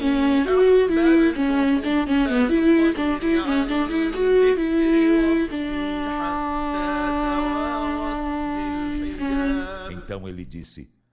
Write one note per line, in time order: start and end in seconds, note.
0.00 0.45 C#4
0.45 0.88 F#4
0.88 1.34 E4
1.35 1.81 C#4
1.84 2.06 D4
2.06 2.29 C#4
2.29 2.49 B3
2.49 2.94 E4
2.96 3.19 D4
3.21 3.44 E4
3.44 3.67 C#4
3.67 3.88 D4
3.88 4.11 E4
4.13 4.57 F#4
4.57 5.48 E4
5.50 9.17 D4
9.18 9.64 C#4